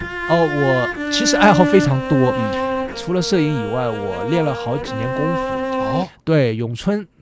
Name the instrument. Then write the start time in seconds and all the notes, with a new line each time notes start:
cello
0.00 F4
0.95 D4
1.90 C4
2.91 A#3
4.86 C4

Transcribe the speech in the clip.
哦，我其实爱好非常多，嗯，除了摄影以外，我练了好几年功夫。哦，对，咏春，